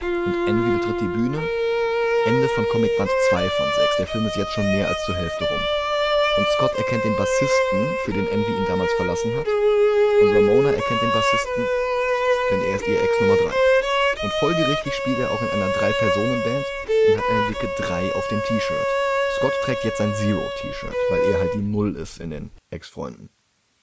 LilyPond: \new Staff \with { instrumentName = "violin" } { \time 4/4 \tempo 4 = 89 f'2 ais'2~ | ais'8 c''8 d''4 dis''2 | d''2 c''2 | ais'2 gis'2 |
cis''4 b'2 ais'4 | c''8 cis''8 dis''4 cis''2~ | cis''4 a'8 b'8 cis''2~ | cis''2. b'4 | }